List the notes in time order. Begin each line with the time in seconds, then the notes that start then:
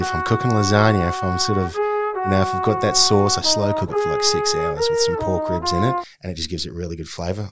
0.00 F#4
1.73 G#4
2.15 F#4
3.43 D#4
3.91 G#4
4.76 A#4
5.18 D#4
5.61 F4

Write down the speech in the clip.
If I'm cooking lasagna, if I'm sort of you know if I've got that sauce, I slow cook it for like six hours with some pork ribs in it, and it just gives it really good flavor.